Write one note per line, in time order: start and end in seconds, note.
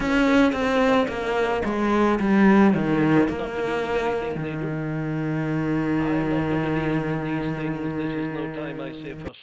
0.00 0.52 C#4
0.52 1.07 C4
1.08 1.62 A#3
1.64 2.19 G#3
2.19 2.73 G3
2.73 3.28 D#3
3.28 4.35 A#3
4.35 9.26 D#3